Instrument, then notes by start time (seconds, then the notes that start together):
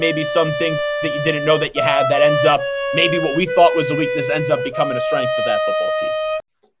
clarinet
0.00 D5
1.75 E5
2.12 D5
2.56 C#5
3.45 B4
4.72 D#5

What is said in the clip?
maybe some things that you didn't know that you had that ends up maybe what we thought was a weakness ends up becoming a strength of that football team.